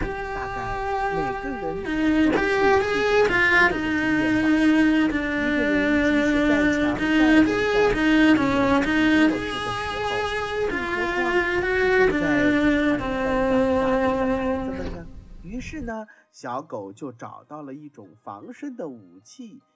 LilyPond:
\new Staff \with { instrumentName = "cello" } { \time 4/4 \tempo 4 = 129 g'1 | dis'4 g'4 gis'4 f'4 | dis'2. d'4~ | d'2. dis'4 |
gis'4 dis'4 cis'4 dis'4 | gis'2. f'4~ | f'4 fis'4 d'2 | c'1 | }